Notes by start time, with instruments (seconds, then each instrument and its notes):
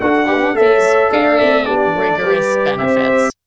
0.00 tuba D4, trombone F#4, horn A4, trumpet F#5
0.26 trombone G4, horn B4
0.53 tuba A3, trombone A4, horn C#5, trumpet E5
1.11 tuba D4, horn D5, trumpet F5
1.37 tuba C4, trumpet E5
1.65 tuba B3, trombone D4, horn G4, trumpet D5
1.94 tuba A3, horn A4
2.22 tuba G3, trombone G4, horn B4
2.77 tuba C4, horn C5, trumpet E5